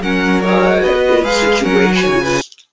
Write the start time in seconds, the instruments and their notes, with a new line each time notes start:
0.00 cello F#3, viola C#4, violin A#4 F#5
0.40 viola F#4, violin C#5
0.82 cello B3, violin B4 D#5
1.23 cello G#3, viola G#4, violin F5
1.62 cello F#3, viola C#4, violin A#4 F#5
1.82 viola F#4
1.94 violin B4 G#5
2.01 cello C#3, violin C#5
2.22 viola F4, violin B4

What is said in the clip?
uh, in situations